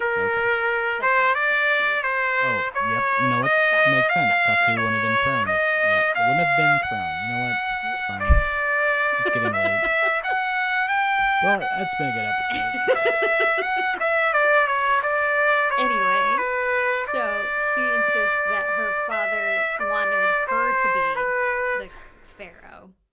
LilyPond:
\new Staff \with { instrumentName = "trumpet" } { \time 4/4 \tempo 4 = 88 ais'4. c''8 d''4 c''4 | cis''4 dis''4 f''4 cis''4 | dis''4 f''4 fis''2 | d''2 e''4 fis''4 |
g''4 fis''2 e''4 | fis''8 e''8 d''8 cis''8 d''4 cis''4 | b'4 d''2. | e''4 d''4 c''4 b'4 | }